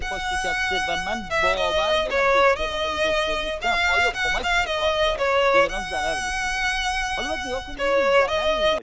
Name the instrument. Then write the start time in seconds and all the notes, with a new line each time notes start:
violin
0.01 F#5
1.30 E5
1.56 D#5
2.10 C#5
2.56 D#5
3.61 F5
4.14 F#5
4.43 F5
4.66 D#5
5.18 C#5
5.68 F#5
7.78 C#5
8.28 D#5